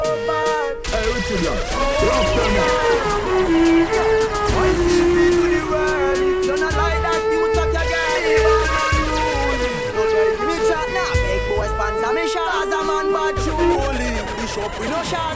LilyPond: \new Staff \with { instrumentName = "viola" } { \time 4/4 \tempo 4 = 139 ais'2 b'2 | cis''4. b'4 ais'8 gis'8 fis'8 | e'4 a'4 gis'8 fis'8 f'4~ | f'4 fis'2~ fis'8 gis'8 |
a'2 b'4 a'4 | cis''4 b'2 a'4 | gis'8 a'8 b'2 a'4~ | a'4 g'2~ g'8 f'8 | }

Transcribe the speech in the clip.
bad. Hey, Richard, yeah. Rock them up. Why people to the world? If you're not like that, you suck your girl. Be born unruly. No no try give me chat Nah, big boy sponsor me shot. As a man bad truly. We shop we no shot.